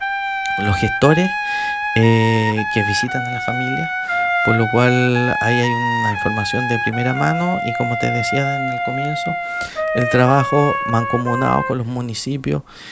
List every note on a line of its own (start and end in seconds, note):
0.00 1.02 G5
1.02 2.02 G#5
2.02 2.53 A#5
2.55 3.07 G#5
3.07 4.08 F#5
4.08 4.58 F5
4.58 5.10 F#5
5.13 5.62 G#5
5.62 6.14 A#5
6.14 6.91 G#5
6.92 7.15 F#5
7.15 9.72 F5
9.75 10.25 D#5
10.25 11.25 C#5
11.25 11.76 C5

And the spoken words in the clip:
los gestores eh, que visitan a la familia, por lo cual ahí hay una información de primera mano y como te decía en el comienzo, el trabajo mancomunado con los municipios